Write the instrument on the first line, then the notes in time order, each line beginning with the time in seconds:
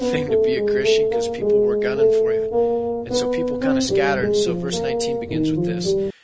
tuba
0.00 B3
0.28 A3
0.56 G#3
0.83 A3
1.11 A#3
1.40 G#3
1.95 A3
2.51 A#3
3.10 B3
3.61 C4
3.89 G3
4.20 G#3
4.45 F3
4.72 A#3
5.30 D#3
5.56 F3
5.84 G3